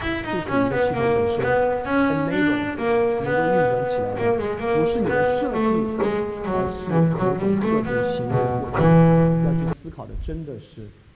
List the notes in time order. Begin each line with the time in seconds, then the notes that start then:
0.01 E4
0.24 D#4
0.48 C#4
0.71 B3
0.94 A#3
1.42 B3
1.85 C#4
2.31 D4
2.78 A#3
3.24 B3
4.18 A#3
4.38 G#3
4.59 A#3
5.09 B3
5.53 A3
6.02 G#3
6.45 F#3
6.90 E3
7.18 F#3
7.38 G3
7.63 A3
7.85 B3
8.30 B2
8.78 E3